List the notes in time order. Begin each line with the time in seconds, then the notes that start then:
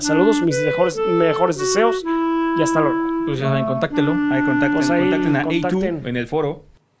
0.00 D4
0.48 B4
0.94 A4
1.55 F#4
2.01 E4
3.38 A3
3.90 D4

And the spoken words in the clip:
Saludos, mis mejores, mejores deseos y hasta luego. Pues ya saben, contáctelo. Ahí contacten, Pues ahí contacten a contacten. A2 en el foro.